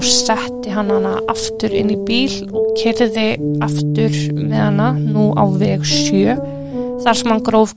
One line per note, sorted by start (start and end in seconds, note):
0.00 0.85 B3
0.85 1.67 A3
1.67 2.52 G3
2.52 3.36 A3
3.36 5.89 D3
5.90 6.32 D4
6.33 6.72 C#4
6.72 7.56 B3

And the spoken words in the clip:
setti hann hana aftur inn í bíl og kerði aftur með hana nú á veg 7 þar sem hann gróf